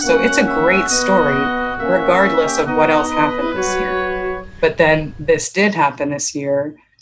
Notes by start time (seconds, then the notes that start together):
0.00 A#3 C#4 F#4 F#5
0.46 E5
0.89 B3 D#5
1.77 A#3 C#4 E5
2.43 G4
2.64 B3 D#4 F#4 D#5
3.09 B4
3.36 E4
3.53 F#3 F#4 C#5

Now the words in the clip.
So it's a great story regardless of what else happened this year. But then this did happen this year